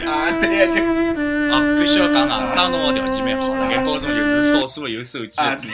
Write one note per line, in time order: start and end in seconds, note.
0.00 1.15 E4
1.15 2.30 D4
2.30 4.03 C4
4.04 4.62 D4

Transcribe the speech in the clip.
啊，对呀，就啊，必须要讲啊啊，张同学条件蛮好，辣盖啊高中就是少数有手机啊的之一。